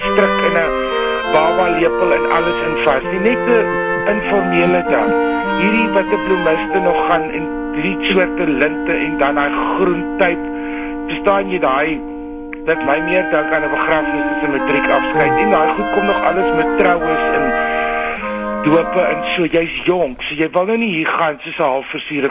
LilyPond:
<<
  \new Staff \with { instrumentName = "flute" } { \time 4/4 \tempo 4 = 99 d''4 dis''4 f''4 d''4~ | d''4 c''2 f''4~ | f''4 ais''4. gis''8 g''4 | f''1~ |
f''1~ | f''4 g''2. | gis''4 g''4 f''2 | dis''2 c''2 | }
  \new Staff \with { instrumentName = "oboe" } { \time 4/4 b'4 c''2 ais'4~ | ais'4 a'2. | ais'2 c''4 ais'4~ | ais'1~ |
ais'1~ | ais'1 | c''4 g'4 c''4 ais'8 f'8 | g'2 dis'2 | }
  \new Staff \with { instrumentName = "clarinet" } { \time 4/4 g'2 f'2~ | f'2. c'4 | d'4 dis'2. | d'1~ |
d'1~ | d'4 dis'2.~ | dis'2. d'4 | ais2 gis4 ais4 | }
  \new Staff \with { instrumentName = "bassoon" } { \time 4/4 g4 c'8 ais8 a4 ais4 | ais,4 f2. | ais4 g4 gis4 dis4 | ais1~ |
ais1~ | ais4 dis'2 d'4 | c'4 ais4 gis4 ais4 | dis2 gis2 | }
>>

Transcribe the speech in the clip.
stryk in 'n baba lepel en alles in vas nie, net 'n informele ding. Hierdie wat 'n bloemiste nog gaan en drie soorte linte en dan daai groen tyd. Verstaan jy daai dat my meer dink aan 'n begrafnis as 'n matriekafskeid hmm. en daai goed kom nog alles met troues en dope en so jy's jonk, so jy wil nou nie hier gaan soos 'n halfversiere